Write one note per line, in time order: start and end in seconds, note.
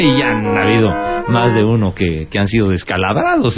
0.00 0.40 B3
0.00 0.41 D4
0.00 0.42 B4
0.00 0.40 G#5
0.40 0.82 A#3
0.40 0.83 C#4
0.40 0.83 C#5
0.40 0.80 F#5
0.82 1.22 G#3
0.82 1.03 D#4
0.82 1.22 B4
0.82 1.23 F5
1.05 1.24 F4
1.22 1.66 F#3
1.22 1.64 F#4
1.22 1.42 A#4
1.22 1.64 A#5
1.43 1.63 G#4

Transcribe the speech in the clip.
y ya han habido más de uno que, que han sido descalabrados.